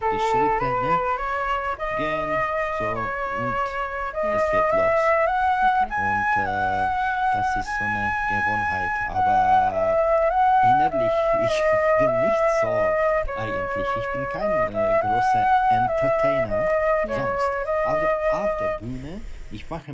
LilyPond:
\new Staff \with { instrumentName = "flute" } { \time 4/4 \tempo 4 = 102 a'4 b'4 cis''4 dis''4~ | dis''4 cis''2 dis''4 | e''4 fis''4 gis''4 fis''4~ | fis''4 gis''2~ gis''8 fis''8~ |
fis''8 e''4 fis''4 e''4 dis''8~ | dis''8 e''4 dis''4 cis''4.~ | cis''8 dis''8 e''8 fis''4. e''4 | dis''4 cis''4 dis''2 | }